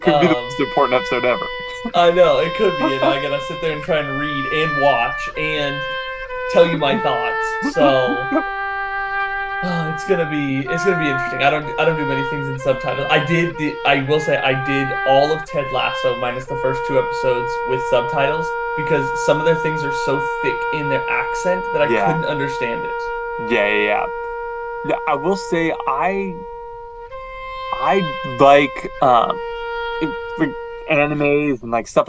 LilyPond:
\new Staff \with { instrumentName = "oboe" } { \time 4/4 \tempo 4 = 62 b'2 c''2 | d''4. c''4 b'8 a'4 | g'2. f'4 | ais'4 c''4 ais'8 gis'8 g'4 |
c''4 ais'2.~ | ais'1~ | ais'1 | c''2 ais'2 | }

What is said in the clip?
could be the Um, most important episode ever. I know it could be, and I gotta sit there and try and read and watch and tell you my thoughts. So, oh, it's gonna be it's gonna be interesting. I don't I don't do many things in subtitles. I did the I will say I did all of Ted Lasso minus the first two episodes with subtitles because some of their things are so thick in their accent that I Yeah. couldn't understand it. Yeah, yeah, yeah. I will say I I like um for animes and like stuff